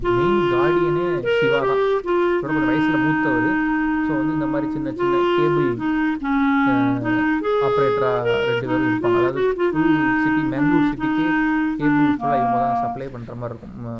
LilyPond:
\new Staff \with { instrumentName = "clarinet" } { \time 4/4 \tempo 4 = 148 f'2. ais'4 | g'4 f'4 dis'2~ | dis'1~ | dis'16 f'2 dis'4 cis'8.~ |
cis'4~ cis'16 dis'4 gis'4.~ gis'16~ | gis'16 ais'4 dis'4 f'8. fis'8 f'8 | dis'2 d'4 dis'4~ | dis'4 d'4 ais2 | }